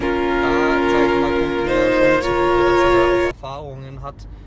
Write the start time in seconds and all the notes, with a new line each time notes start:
0.00 A#3 C#4 F4 A#4
1.66 D#4 C5
2.21 F4 A#4 C#5